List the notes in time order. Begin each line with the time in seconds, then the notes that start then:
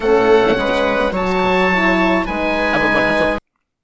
0.00 A3 C#4 A4 F#5
0.57 G#3 B4
1.11 F#3 F#4 C#5 A5
1.72 E4
2.24 G#3 D#4 B4 G#5